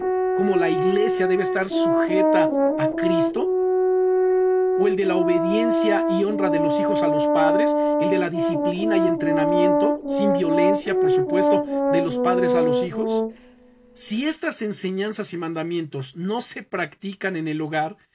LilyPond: \new Staff \with { instrumentName = "horn" } { \time 4/4 \tempo 4 = 144 fis'1 | e'4 dis'4 cis'8 dis'8 e'4 | fis'1 | e'2. d'4~ |
d'1 | e'8 d'8 e'4 d'2 | cis'4 d'4 fis'4 d'4 | cis'4 b2 a4 | }